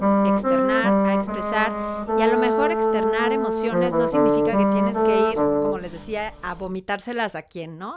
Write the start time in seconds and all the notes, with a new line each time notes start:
0.00 G3
0.42 C4
0.82 G3
1.26 G#3
2.06 A3
3.71 F3
3.90 E3
4.11 D3
4.51 G3
4.93 A3
5.34 D3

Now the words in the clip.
externar, a expresar y a lo mejor externar emociones no significa que tienes que ir, como les decía, a vomitárselas a quien, ¿no?